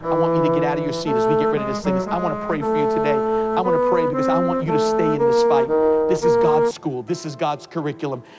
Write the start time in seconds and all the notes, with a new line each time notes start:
0.02 E3
1.04 A3
1.54 G#3
1.83 F#3
2.05 G#3
2.60 A3
3.62 B3
4.12 C4
4.66 A3
5.17 A#3
5.67 D#3
6.20 A#3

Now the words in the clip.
I want you to get out of your seat as we get ready to sing this. I want to pray for you today. I want to pray because I want you to stay in this fight. This is God's school, this is God's curriculum.